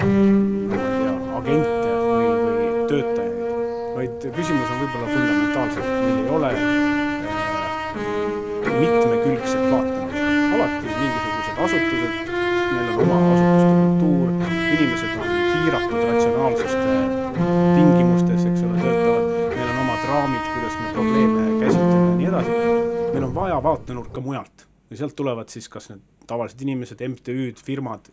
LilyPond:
\new Staff \with { instrumentName = "double bass" } { \time 4/4 \tempo 4 = 83 g4 c'4 ais2~ | ais2 dis'4 d'4 | c'4 d'4 dis'4 gis4 | ais4 c'4 d'4 dis'4 |
e'4 f'4 f2 | e'4 f'4 ais4 c'4 | f2 ais4 dis'4~ | dis'4 a4 f4 ais4 | }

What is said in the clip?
no ma ei tea, agente või, või töötajaid, vaid küsimus on võib-olla fundamentaalsem, meil ei ole äh, mitmekülgset vaatenurka, alati mingisugused asutused neil on oma asutuste kultuur, inimesed on piiratud ratsionaalsuste tingimustes, eks ole, töötavad, meil on omad raamid, kuidas me probleeme käsitleme ja nii edasi, meil on vaja vaatenurka mujalt ja sealt tulevad siis kas need tavalised inimesed, MTÜ-d, firmad,